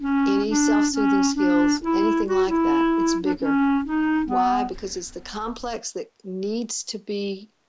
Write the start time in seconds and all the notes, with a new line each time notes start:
0.00 C#4
0.48 D4
0.91 C#4
1.34 D4
1.82 E4
2.26 F#4
2.47 E4
3.21 D4
3.40 C#4
3.84 D#4
4.25 B3